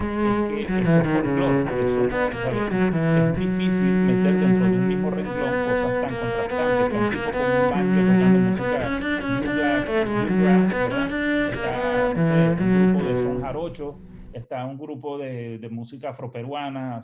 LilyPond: \new Staff \with { instrumentName = "cello" } { \time 4/4 \tempo 4 = 143 gis4. fis8 e8 dis8 cis4 | b,4 b8 ais8 gis8 fis8 e4 | fis1~ | fis8 b2 ais4 b8~ |
b8 gis8 ais8 b4 fis4.~ | fis8 b8 cis'8 d'8 cis'8 d'4 a8 | gis8 fis4 b8 cis'8 d'4 ais8 | b4 e4 fis4 b,4 | }